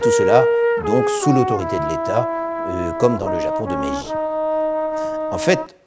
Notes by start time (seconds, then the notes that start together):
0.00 A#4
0.83 G#4
1.21 F#4
1.59 E4
3.24 D#4
3.63 C#4
4.04 D#4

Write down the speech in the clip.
tout cela donc sous l'autorité de l'État, euh, comme dans le Japon de Meiji. En fait,